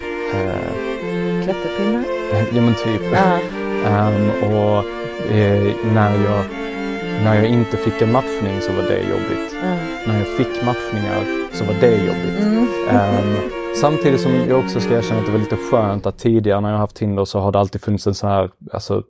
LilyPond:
<<
  \new Staff \with { instrumentName = "violin" } { \time 4/4 \tempo 4 = 120 ais'4 c''2 d''4 | c''4 d''4 c''4 ais'4 | c''4 d''2. | e''4 f''2 e''4~ |
e''4 d''4 e''4 f''4~ | f''4 g''2 f''4~ | f''4 cis''4 dis''4 cis''4~ | cis''8 c''8 ais'2. | }
  \new Staff \with { instrumentName = "violin" } { \time 4/4 f'4. g'8 a'4 ais'4 | c''4 ais'4 a'4 g'4 | f'2. ais'4~ | ais'4 a'2.~ |
a'1 | d''2 c''8 g'8 a'4~ | a'4 ais'4 c''4 ais'4 | a'4 ais'8 gis'8 fis'4 f'4 | }
  \new Staff \with { instrumentName = "viola" } { \time 4/4 d'4 c'4 f'2~ | f'2~ f'8 dis'8 d'4 | c'4 ais2 f'4 | g'4 cis'4 d'4 cis'4~ |
cis'4 f'4 e'4 d'8 e'8 | f'2 e'4 c'4~ | c'4 f'4 fis'4 f'4~ | f'8 dis'8 cis'8 d'8 dis'4 cis'4 | }
  \new Staff \with { instrumentName = "cello" } { \time 4/4 ais4 a4 f4 ais4 | a4 ais4 f4 g4 | a4 ais2~ ais8 a8 | g4 a8 g8 f8 g8 a4~ |
a4 d'4 cis'4 d'8 c'8 | ais8 a8 ais4 c'4 f4~ | f4 ais4 a4 ais4 | f4 fis4 f8 dis8 ais4 | }
>>